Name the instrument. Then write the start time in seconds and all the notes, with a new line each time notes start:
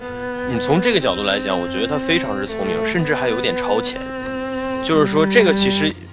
cello
0.00 B3
1.00 C4
2.47 A3
2.95 B3
3.93 C4
4.91 G3